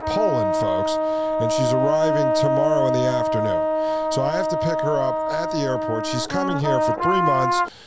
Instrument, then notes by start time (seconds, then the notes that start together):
trombone
0.00 D#4
6.28 C#4
6.62 D#4
6.98 F4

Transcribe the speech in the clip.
Poland, folks, and she's arriving tomorrow in the afternoon. So I have to pick her up at the airport. She's coming here for three months